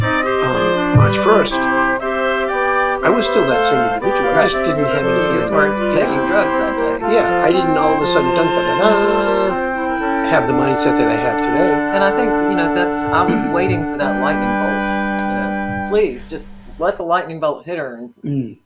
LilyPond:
<<
  \new Staff \with { instrumentName = "flute" } { \time 4/4 \tempo 4 = 120 dis''4 d''2 c''4 | e''4 g''4 e''4 f''4 | g''8 f''8 e''4 d''2 | c''2 f''4 g''4 |
a''2. g''4~ | g''4 fis''2.~ | fis''1 | g''1 | }
  \new Staff \with { instrumentName = "oboe" } { \time 4/4 d''8 c''4. b'4 g'4 | c''4 d''4 c''2 | d''4. c''4. b'4 | g'2 a'4 c''4~ |
c''2.~ c''8. ais'16 | a'1~ | a'1 | b'1 | }
  \new Staff \with { instrumentName = "clarinet" } { \time 4/4 dis'8 g'8 gis'8 d'8 g'8 f'8 e'4 | g'2. a'4 | g'4. a'16 ais'16 a'4 g'8 f'8 | e'2 f'4. e'8 |
f'2.~ f'8 e'8~ | e'4 d'2.~ | d'1~ | d'1 | }
  \new Staff \with { instrumentName = "bassoon" } { \time 4/4 c'4 f4 g4 c4 | c'4 b4 c'8 b8 a4 | b4 c'4 f4 g4 | c4 c'8 ais8 a8 f8 c'4 |
f4. g8 a8 ais8 c'4 | cis'4 d'2 d4~ | d1 | g1 | }
>>